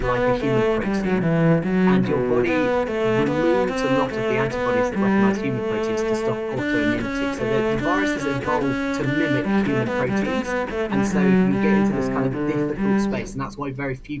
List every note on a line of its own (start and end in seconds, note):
0.02 0.40 B3
0.40 0.81 A3
0.83 1.04 G3
1.04 1.21 F#3
1.21 1.62 E3
1.63 2.05 F#3
2.06 2.46 B2
2.46 2.87 B3
2.87 3.27 A3
3.27 3.68 B3
3.68 4.09 C4
4.10 4.50 A3
4.50 4.91 B3
4.94 5.35 G3
5.35 6.57 A3
6.57 6.98 D4
7.01 7.37 C#4
7.37 7.78 A3
7.79 8.20 D4
8.20 8.40 C#4
8.44 8.61 B3
8.61 9.02 C#4
9.04 9.44 D4
9.44 9.65 G3
9.66 9.86 A3
9.86 10.07 B3
10.08 10.25 G3
10.25 10.45 C4
10.45 10.66 B3
10.70 10.90 A3
10.90 11.10 G3
11.11 11.51 F#3
11.51 11.90 G3
11.90 12.32 C3
12.33 12.74 D3
12.78 13.19 G3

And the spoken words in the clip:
like a human protein, and your body removes a lot of the antibodies that recognize human proteins to stop autoimmunity. So the, the viruses evolved to mimic human proteins, and so you get into this kind of difficult space. And that's why very few